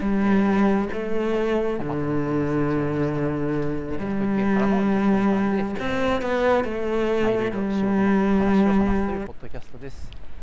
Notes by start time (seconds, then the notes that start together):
0.00 G3
0.92 A3
1.79 D3
3.98 G3
5.79 C4
6.21 B3
6.64 A3
7.51 G3